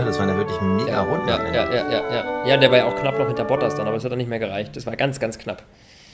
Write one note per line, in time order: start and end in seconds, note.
0.00 0.44 D3
0.00 0.47 F#4
0.00 0.89 A4
0.00 0.45 D5
0.45 0.89 A3
0.45 0.90 E4
0.45 0.89 C#5
0.90 1.34 B3
0.90 1.34 D4
0.90 1.12 G4
0.90 1.34 D5
1.12 1.34 F#4
1.34 1.78 C#4
1.34 1.78 E4
1.34 1.56 A4
1.34 1.79 E5
1.56 1.78 G4
1.78 1.99 D4
1.78 2.01 F#4
1.78 2.22 A4
1.78 2.67 F#5
1.99 2.22 C#4
1.99 2.22 E4
2.22 2.43 B3
2.22 3.09 D4
2.22 3.11 B4
2.43 2.65 A3
2.66 3.10 G3
2.66 3.34 E5
3.09 3.54 A3
3.09 3.53 C#4
3.09 4.00 A4
3.34 4.00 D5
3.54 3.98 D3
3.54 4.00 F#4